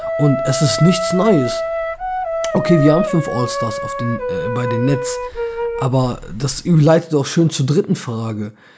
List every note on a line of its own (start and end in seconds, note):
0.00 1.96 E5
1.97 2.24 F#5
2.24 2.51 E5
2.51 3.07 D#5
3.07 4.18 C#5
4.18 5.30 B4
5.34 5.91 A#4